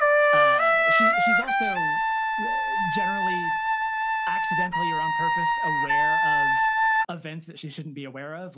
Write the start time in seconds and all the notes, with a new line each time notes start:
0.00 D5
0.59 E5
1.13 F5
1.47 G5
1.75 A5
4.71 A#5
5.88 A5